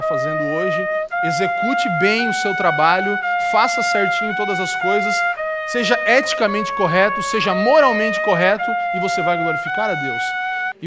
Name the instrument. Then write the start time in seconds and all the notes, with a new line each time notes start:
trumpet
0.00 D#5
1.10 F5
2.17 F#5
3.22 F5
4.29 F#5
4.81 F5
5.36 D#5
6.45 C#5
7.48 D#5
8.58 F5
9.65 F#5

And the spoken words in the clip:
fazendo hoje, execute bem o seu trabalho, faça certinho todas as coisas, seja eticamente correto, seja moralmente correto, e você vai glorificar a Deus. E